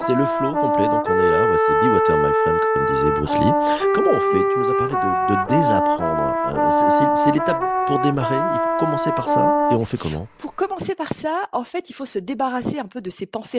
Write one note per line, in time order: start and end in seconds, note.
0.00 0.52 E4
0.52 1.05 D4
1.05 3.23 A4
3.27 3.80 D4
3.80 4.89 G4
4.92 5.46 F#4
5.47 5.99 D4
5.99 6.53 E4
6.55 7.36 D4
7.36 7.60 E4
7.60 8.14 F#4
8.20 9.25 E4
9.25 9.79 D4